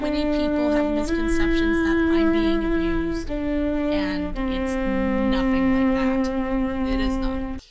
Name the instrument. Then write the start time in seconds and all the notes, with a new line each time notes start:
viola
0.00 D4
1.07 E4
3.27 D4
4.33 C4